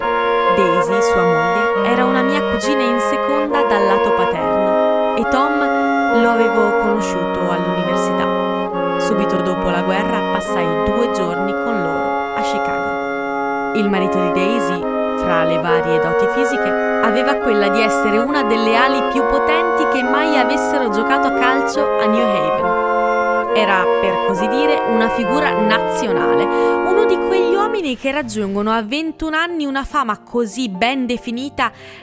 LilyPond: <<
  \new Staff \with { instrumentName = "clarinet" } { \time 4/4 \tempo 4 = 69 cis''4 f''4 dis''2 | cis''4 dis''4 f''2 | dis''2 cis''8 dis''4.~ | dis''4 f''2. |
dis''8 cis''8 dis''4 fis''2 | f''4 cis''4 fis''2 | f''4 dis''4 f''4 cis''4 | c''2 ais'2 | }
  \new Staff \with { instrumentName = "saxophone" } { \time 4/4 ais'8 c''8 cis''2 c''4 | ais'4 gis'2 ais'4~ | ais'4 gis'2 ais'4 | gis'1~ |
gis'2 cis''4 dis''4 | cis''4 gis'4 cis''4 gis'4~ | gis'8 ais'8 c''2 ais'4~ | ais'4 a'4 f'2 | }
  \new Staff \with { instrumentName = "trombone" } { \time 4/4 f'4 ais'2 gis'4 | f'4 dis'4 cis'2~ | cis'4 c'4 cis'2 | c'4 cis'2. |
f'4 dis'4 ais'4 gis'4~ | gis'4 f'2 dis'4 | f'8 g'8 gis'8 fis'8 f'2 | fis'4 f'8 dis'8 cis'2 | }
  \new Staff \with { instrumentName = "bassoon" } { \time 4/4 ais2 g4 gis4 | ais4 c'4 cis'4 ais4 | fis2 f4 fis4 | gis4 cis2. |
cis'4 c'4 ais4 c'4 | cis'4. c'8 ais4 c'4 | cis'4 gis4 a4 ais4 | dis4 f4 ais2 | }
>>